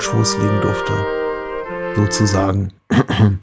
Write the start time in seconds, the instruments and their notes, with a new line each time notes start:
0.00 bassoon G3, clarinet G4, oboe A#4, flute D5
0.45 bassoon F3
0.82 bassoon D#3, flute C5
1.64 bassoon F3, clarinet F4, oboe A4
2.07 clarinet D#4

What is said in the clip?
Schoß legen durfte. Sozusagen.